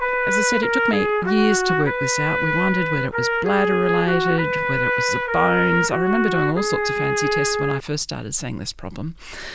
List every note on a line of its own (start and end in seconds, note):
0.00 0.62 B4
0.62 0.92 A#4
0.92 1.23 G#4
1.25 1.85 F#4
1.85 3.10 B4
3.12 3.44 A#4
3.44 4.06 G#4
4.06 4.37 F#4
4.37 5.27 B4
5.27 5.89 A#4
5.91 6.54 F#4
6.55 7.80 G#4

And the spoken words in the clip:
as I said, it took me years to work this out. We wondered whether it was bladder related, whether it was the bones. I remember doing all sorts of fancy tests when I first started seeing this problem.